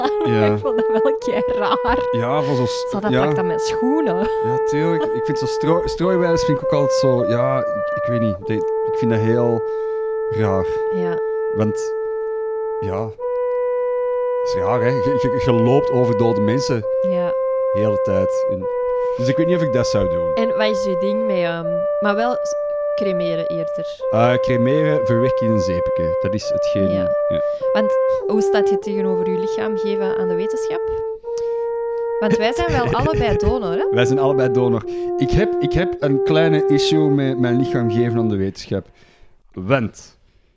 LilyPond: \new Staff \with { instrumentName = "horn" } { \time 4/4 \tempo 4 = 50 gis'8 a'8 b'4. a'4.~ | a'4 b'8 c''8 d''4 a'4~ | a'2. b'4~ | b'2 c''4. b'8 |
c''2 d''2 | c''2 d''4 c''8 g'8 | a'2 ais'4. gis'8 | g'4 f'4 g'4 f'4 | }